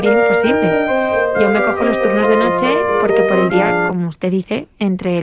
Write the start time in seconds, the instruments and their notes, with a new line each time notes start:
0.00 tuba A#3, trombone A#4, horn D5, trumpet F5
0.42 tuba D#4, horn D#5, trumpet G5
0.70 tuba D4
0.87 tuba C4, trombone C5
1.12 tuba A#3
1.34 tuba A3, trumpet F5
1.54 tuba B3, trombone G4, horn D5
1.76 tuba C4, horn C5, trumpet D#5
1.99 tuba A#3
2.21 tuba A3, trombone F4
2.42 tuba F3
2.63 tuba A#3, horn A#4, trumpet D5
2.87 tuba G#3
3.06 tuba G3, trombone A#3, trumpet D#5
3.29 trombone C4
3.49 tuba F3, trombone D4, horn G#4, trumpet F5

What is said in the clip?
día imposible. Yo me cojo los turnos de noche porque por el día, como usted dice, entre